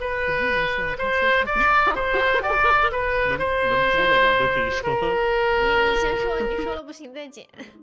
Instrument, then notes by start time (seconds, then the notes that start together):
oboe
0.00 B4
0.98 C5
1.46 D5
1.94 C5
2.42 D5
2.91 B4
3.38 C5
4.83 A#4